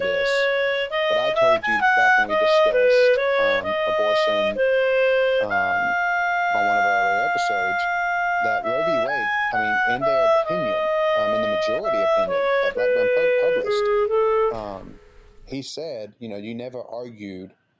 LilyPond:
\new Staff \with { instrumentName = "clarinet" } { \time 4/4 \tempo 4 = 132 cis''2 dis''4 e''8 gis''8 | fis''4 dis''4 b'4 cis''4 | dis''2 c''2 | f''1~ |
f''2. e''4 | gis''4 fis''4 e''4 dis''4~ | dis''2 e''4 cis''4 | b'2 gis'4 a'4 | }